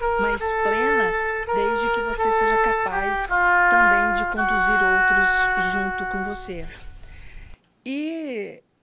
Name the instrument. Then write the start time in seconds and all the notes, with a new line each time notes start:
oboe
0.00 A#4
0.39 A4
1.47 A#4
2.18 A4
2.91 G4
3.29 F4
4.35 F#4